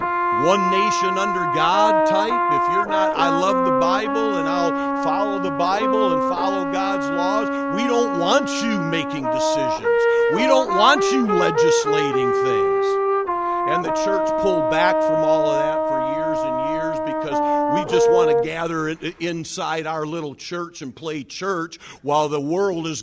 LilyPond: \new Staff \with { instrumentName = "trombone" } { \time 4/4 \tempo 4 = 104 f'2. dis'4 | f'4 dis'8 cis'8 c'4 cis'4~ | cis'2 c'4 cis'4~ | cis'1 |
dis'4 ais'4 dis'8 f'8 g'8 gis'8 | ais'8 gis'8 g'2 f'4 | dis'1~ | dis'2 d'4 ais4 | }